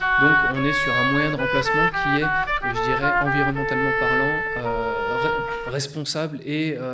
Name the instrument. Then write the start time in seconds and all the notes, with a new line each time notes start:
oboe
0.00 F#4
0.54 C#5
1.37 B4
1.64 A4
1.92 G4
2.20 F#4
2.46 D5
2.60 G4
2.73 A4
3.01 F4
3.25 G4
3.55 A4
4.63 A#4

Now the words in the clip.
Donc on est sur un moyen de remplacement qui est, je dirais, environnementalement parlant, euh, responsable et